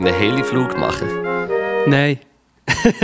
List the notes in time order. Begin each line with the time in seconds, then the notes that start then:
0.00 A#3 C#4 F4 A#4
0.25 G#3
0.47 F#3 F#4
0.73 C5
0.99 F3 G#4 C#5
1.23 C4 F5
1.46 G3 A#3 A#4 D#5